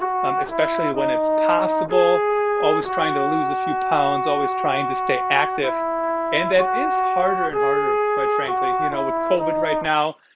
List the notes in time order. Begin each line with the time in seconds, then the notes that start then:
0.00 F#4
0.48 E4
0.95 D#4
1.89 G#4
2.84 F#4
5.62 E4
6.58 F#4
7.52 G#4
8.47 F#4
8.92 E4
9.38 D#4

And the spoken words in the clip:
um, especially when it's possible. Always trying to lose a few pounds. Always trying to stay active, and that is harder and harder, quite frankly. You know, with COVID right now,